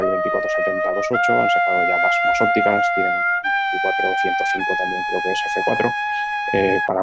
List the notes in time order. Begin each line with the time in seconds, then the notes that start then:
0.00 D#5
1.12 F5
3.43 G5
4.58 G#5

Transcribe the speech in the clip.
el 2470-28, han sacado ya más, más ópticas, tienen un 24-105 también creo que es F4 eh, para